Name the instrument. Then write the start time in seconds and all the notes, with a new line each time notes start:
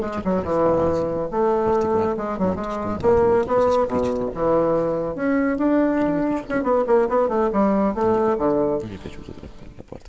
bassoon
0.00 G#3
0.24 F#3
0.43 E3
1.30 A3
2.16 G#3
2.38 F#3
2.55 G#3
3.02 A#3
3.47 B3
3.87 B2
4.34 E3
5.15 C#4
5.57 D4
6.48 C#4
6.63 B3
6.86 A#3
7.08 B3
7.28 A3
7.52 G3
7.94 A3
8.37 D3